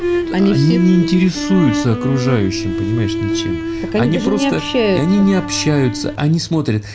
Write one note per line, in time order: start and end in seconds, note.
0.00 0.23 F4
0.23 1.30 E4
1.34 1.87 D4
1.87 2.38 B3
2.38 3.99 E4
4.02 6.15 D4